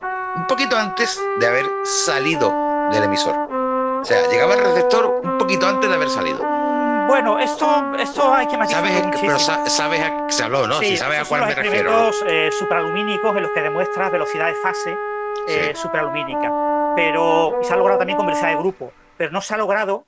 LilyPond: \new Staff \with { instrumentName = "trombone" } { \time 4/4 \tempo 4 = 103 fis'2 g'2 | d'2 c'4 b4~ | b4 c'2 d'4~ | d'4 cis'4 d'2~ |
d'2 fis'2 | gis'1~ | gis'2. e'4 | d'2 b4 d'4 | }